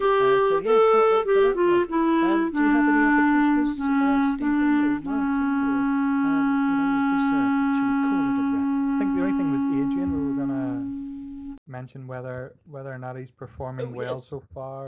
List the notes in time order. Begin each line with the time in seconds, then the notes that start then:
0.00 G4
0.64 A4
1.25 G4
1.54 F4
1.88 E4
2.51 D4
3.75 C#4
4.38 D4
5.02 C#4